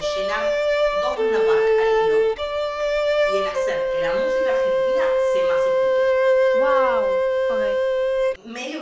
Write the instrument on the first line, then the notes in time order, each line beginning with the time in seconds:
violin
0.00 D5
1.16 A4
2.37 D5
3.54 C5